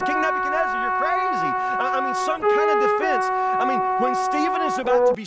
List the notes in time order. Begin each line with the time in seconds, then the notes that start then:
0.00 F#4
2.42 G#4
3.01 F#4
4.86 B3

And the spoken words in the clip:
King Nebuchadnezzar, you're crazy. I, I mean, some kind of defense. I mean, when Stephen is about to be